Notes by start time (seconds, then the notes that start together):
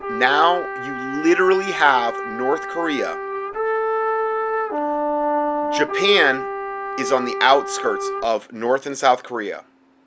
0.00 G4
3.54 A4
4.71 D4
5.88 G4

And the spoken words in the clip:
Now you literally have North Korea. Japan is on the outskirts of North and South Korea.